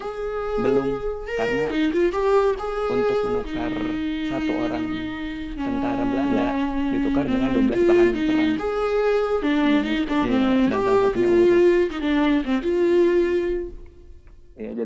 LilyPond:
\new Staff \with { instrumentName = "viola" } { \time 4/4 \tempo 4 = 140 gis'2. ais'4 | dis'8 f'8 g'4 gis'2 | dis'1~ | dis'4 cis'2.~ |
cis'4 c'4 f'4 dis'4 | gis'2 d'4 dis'8 d'8 | c'4 g'4 f'4.~ f'16 dis'16 | d'4 c'8 f'2~ f'8 | }